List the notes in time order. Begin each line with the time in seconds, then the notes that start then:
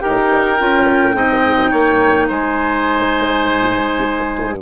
0.00 D#4 G4 A#4 G5
0.59 C#4 F4
1.12 C4 D#4 D#5
1.70 A#3 C#5
2.28 G#3 C5 G#5